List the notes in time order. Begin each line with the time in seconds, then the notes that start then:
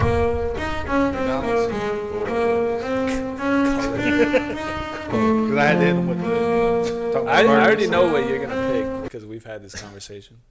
0.00 A#3
0.57 D#4
0.86 C#4
1.13 C4
1.42 A#3
1.70 G#3
2.27 A#3
2.81 C4
3.38 C#4
3.97 D4
4.53 D#4
5.11 A3
5.67 F3
6.23 A#3
7.34 A3
7.94 A#3
8.48 C4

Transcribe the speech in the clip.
McDonald's or Wendy's? Culinary. Cool. Because I had to hit them with the, you know, talking about I, I burgers. already know what you're gonna pick because we've had this conversation.